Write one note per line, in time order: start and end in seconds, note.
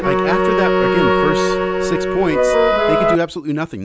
0.00 2.29 F#3
0.00 2.72 F#4
0.00 2.28 A#4
0.00 2.30 C#5
2.28 2.52 B3
2.28 3.15 B4
2.34 2.77 D#5
2.52 2.71 A#3
2.71 3.14 G#3
2.71 3.15 G#4
2.71 3.15 E5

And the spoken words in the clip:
Like after that, again, first six points, they could do absolutely nothing.